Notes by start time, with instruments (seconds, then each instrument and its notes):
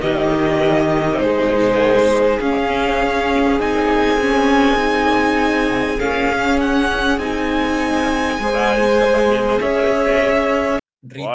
0.00 cello D#3, viola D#4, violin G4 D#5
1.18 cello G#3, violin G#4 C5
2.40 cello C#4, viola C#4, violin F5
3.59 cello C4, viola D#4, violin G#5
4.20 viola C#4
4.76 viola D#4
5.99 viola C#4, cello C#4, violin F5
6.59 violin F#5
7.18 cello C4, viola D#4, violin G#5
8.39 cello G#3, viola G#4, violin C5
9.60 cello C#4, violin C#5 E5